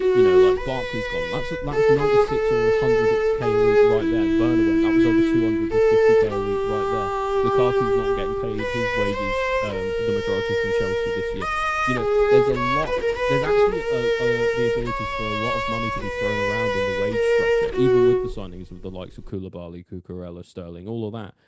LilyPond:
\new Staff \with { instrumentName = "viola" } { \time 4/4 \tempo 4 = 105 fis'4 b'2 a'8 gis'8 | a'2 gis'4 e'4~ | e'2 a'4 g'4~ | g'2. b'4 |
c''4 ais'2. | dis''4 gis'4 cis''8 b'16 ais'16 b'8 gis'8 | ais'2 cis''2 | b'2 ais'4 fis'4 | }